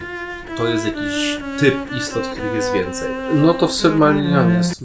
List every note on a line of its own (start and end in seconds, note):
0.00 0.46 F4
0.47 0.94 E4
0.94 1.40 D4
1.40 1.87 C#4
1.88 2.10 D4
2.10 2.34 C4
2.38 2.83 B3
2.83 3.77 C4
3.78 4.02 G#3
4.02 4.22 G3
4.22 4.70 F3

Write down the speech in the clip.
to jest jakiś typ istot, których jest więcej. No to w Silmarillionie jest.